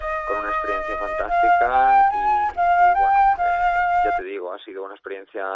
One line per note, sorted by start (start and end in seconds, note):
0.00 1.26 D#5
1.27 1.69 F5
1.71 2.09 G5
2.09 2.51 G#5
2.56 2.94 F5
2.94 3.36 G5
3.37 4.22 F5